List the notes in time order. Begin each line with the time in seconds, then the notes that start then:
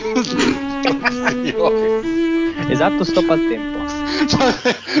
0.00 A3
0.26 B3
0.49 C#4
1.00 B3
1.52 A3
2.03 E4
2.54 D4
3.05 E4
3.55 D4